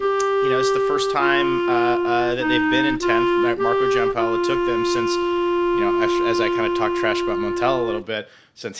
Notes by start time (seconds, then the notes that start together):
0.00 G4
1.18 F4
2.38 D#4
2.99 F4
3.56 G4
4.16 F4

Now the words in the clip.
you know, it's the first time uh, uh, that they've been in 10th. Marco Giampaolo took them since, you know, as, as I kind of talked trash about Montel a little bit, since